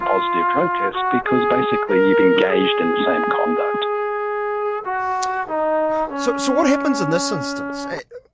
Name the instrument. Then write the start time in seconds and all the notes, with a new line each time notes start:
trombone
0.00 F4
0.93 F#4
1.25 G#4
1.88 A#4
2.49 G#4
4.84 F#4
5.47 D#4
6.09 C#4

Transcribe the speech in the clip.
positive drug test, because basically you've engaged in the same conduct. So, so what happens in this instance? Uh,